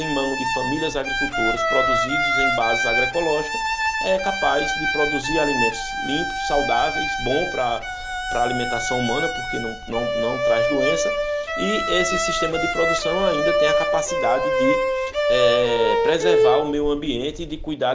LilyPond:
\new Staff \with { instrumentName = "violin" } { \time 4/4 \tempo 4 = 115 a''2 g''8 f''8 e''4 | f''4 g''4 a''2 | g''2 a''4 g''4~ | g''2. fis''4~ |
fis''2. d''4~ | d''2 e''2 | f''8 e''8 d''2 c''4~ | c''4 d''4 ais'4 a'4 | }